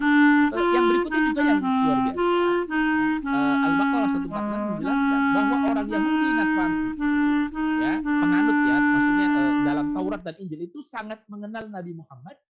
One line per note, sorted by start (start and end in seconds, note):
0.00 0.51 D4
0.53 1.07 F4
1.07 1.34 D#4
1.34 1.60 D4
1.60 2.13 C4
2.14 2.66 F4
2.66 3.20 D#4
3.21 4.28 C#4
4.28 4.81 G#3
4.81 5.87 C#4
5.87 6.94 D#4
6.96 7.50 D4
7.51 8.02 D#4
8.02 10.16 D4